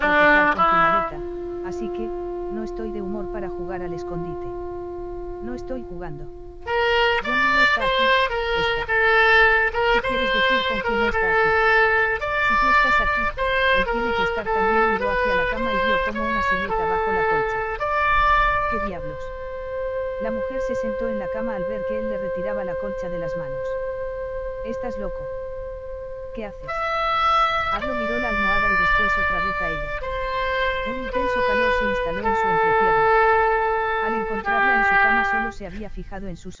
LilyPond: \new Staff \with { instrumentName = "oboe" } { \time 4/4 \tempo 4 = 54 d'8 e'8 f'2.~ | f'2 ais'8 d''8 c''8 ais'8 | a'8. ais'16 c''8. ais'16 a'4 d''4 | c''8 ais'8 a'8 b'8 c''8 cis''8 a'4 |
d''4 c''2.~ | c''1 | e''4 d''2 c''4 | b'4 a'2 g'4 | }